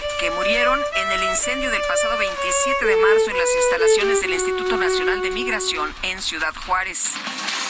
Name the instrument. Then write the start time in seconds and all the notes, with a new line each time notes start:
violin
0.00 D5
0.91 E5
1.42 D5
2.35 C#5
2.82 A4
3.30 B4
3.78 A4
4.00 G4
4.24 F#4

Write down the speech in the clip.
que murieron en el incendio del pasado 27 de marzo en las instalaciones del Instituto Nacional de Migración en Ciudad Juárez.